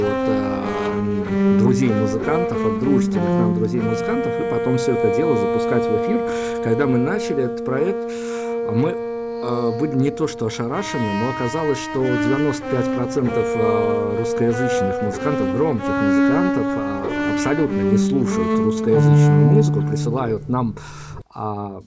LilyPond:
\new Staff \with { instrumentName = "double bass" } { \time 4/4 \tempo 4 = 95 c'4 gis4 g4 c'8 ais8 | a8 g8 f4 ais2~ | ais1~ | ais1~ |
ais4 dis'2 d'4 | c'4 ais2 b4 | c'4 cis'2 d'4 | g4 a4 d2 | }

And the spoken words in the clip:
от э, друзей музыкантов, от дружественных нам друзей музыкантов, и потом все это дело запускать в эфир. Когда мы начали этот проект, мы были не то что ошарашены, но оказалось, что 95% э, русскоязычных музыкантов, громких музыкантов, э, абсолютно не слушают русскоязычную музыку, присылают нам